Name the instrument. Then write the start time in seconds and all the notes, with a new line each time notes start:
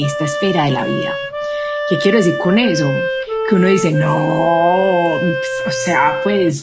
clarinet
0.00 D5
0.67 C#5
1.31 D5
2.60 C5
3.26 A4
3.91 C5